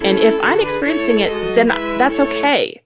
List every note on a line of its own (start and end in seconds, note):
0.00 0.42 A3
0.00 0.40 C#4
0.00 0.41 E4
0.00 0.62 A4
0.41 0.84 D3
0.41 0.84 D4
0.41 0.62 F#4
0.62 0.83 G#4
0.62 0.82 B4
0.82 1.25 A3
0.82 1.26 E4
0.82 1.65 A4
0.82 1.24 C#5
1.25 1.46 G#3
1.25 1.67 F#4
1.25 1.67 D#5
1.46 1.67 F#3
1.65 2.09 G#3
1.65 2.50 E4
1.65 2.07 B4
1.65 2.09 E5
2.08 2.50 A3
2.08 2.50 A4
2.08 2.50 C#5